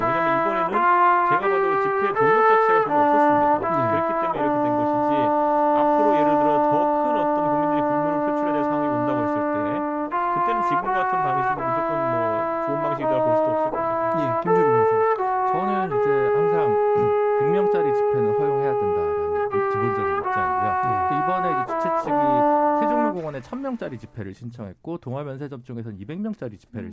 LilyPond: \new Staff \with { instrumentName = "trombone" } { \time 4/4 \tempo 4 = 83 e'4 f'4 g'4 a'4 | d'4 e'4 d'2~ | d'1~ | d'2 f'4 fis'4 |
e'2 dis'4 e'4 | a'4 fis'4 gis'2~ | gis'2. g'4 | fis'2 e'8 d'4. | }